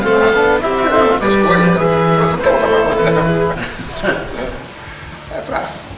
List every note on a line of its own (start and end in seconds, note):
0.00 0.32 A3
0.00 0.32 C4
0.00 0.62 A4
0.00 0.59 F5
0.32 0.62 B3
0.32 0.60 D4
0.60 1.20 C4
0.60 0.89 E4
0.60 0.91 G4
0.60 1.20 E5
0.91 1.21 F4
0.91 1.20 A4
1.20 1.48 G3
1.20 1.78 G4
1.20 2.66 B4
1.20 1.79 D5
1.48 1.77 F3
1.78 2.37 E3
1.78 2.37 G#4
1.78 2.37 E5
2.38 2.98 A3
2.38 3.59 E4
2.38 2.96 C5
2.66 3.25 A4
2.96 3.59 E3
2.96 3.55 B4
3.26 3.55 G#4